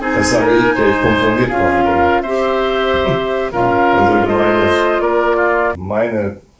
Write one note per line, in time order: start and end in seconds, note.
0.00 0.37 C4
0.00 1.48 D#4
0.00 0.37 G#4
0.00 1.48 G#5
0.38 0.75 A#3
0.38 0.74 A#4
0.74 1.48 G#3
0.74 1.47 C5
1.47 2.22 C#4
1.47 2.25 F4
1.47 1.84 G#4
1.47 2.21 F5
1.84 2.21 A#4
2.21 3.52 C4
2.21 3.52 G4
2.21 3.51 C5
2.21 3.51 E5
3.51 4.27 C#4
3.51 5.75 F4
3.51 4.25 A#4
3.51 4.26 F5
4.26 5.00 A3
4.26 5.02 C5
4.26 5.00 D#5
5.00 5.74 A#3
5.00 5.36 A#4
5.00 5.74 D5
5.36 5.73 F4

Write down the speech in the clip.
Das sage ich, der ich konfirmiert worden bin. Ja. Man sollte meinen, dass meine